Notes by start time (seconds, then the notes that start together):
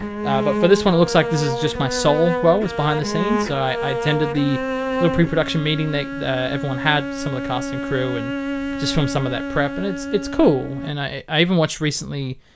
0.00 G#3
0.88 A#3
1.74 B3
2.64 A#3
3.02 G#3
3.49 A#3
4.36 C4
5.25 C#4